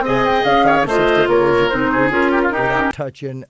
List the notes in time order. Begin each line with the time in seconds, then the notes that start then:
0.00 C4 G#4 D#5
0.07 G#5
0.26 G5
0.44 C#4 F5
0.66 C#5
0.85 A3 F4 C5 D#5
1.27 A#3 A#4 C#5
1.69 C4 D#4 C5
1.91 G#4
2.10 C#4 F4 A#4
2.31 G4
2.42 F4
2.50 D#4 G4
2.76 C#4